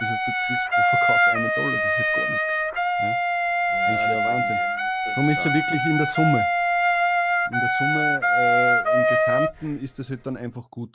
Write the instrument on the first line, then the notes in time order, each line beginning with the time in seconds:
trumpet
0.00 F#5
0.71 F5
1.35 D#5
2.75 F5
4.77 F#5
6.14 F5
7.52 F#5
8.21 F5
8.85 D#5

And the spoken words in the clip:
Das heißt, du kriegst pro Verkauf einen Dollar, das ist ja gar nichts. Ja? Ja, Eigentlich der Wahnsinn. Darum ist er wirklich in der Summe. In der Summe, äh, im Gesamten ist das halt dann einfach gut.